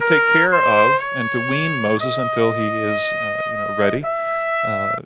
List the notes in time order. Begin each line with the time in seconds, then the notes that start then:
0.00 A#4
0.51 C5
0.98 C#5
2.00 D#5
4.02 E5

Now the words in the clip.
take care of and to wean Moses until he is uh, you know, ready, uh,